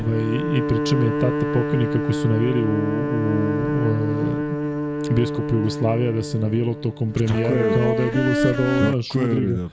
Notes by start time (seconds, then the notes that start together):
0.00 D3
7.32 A3
8.12 D4
8.54 C#4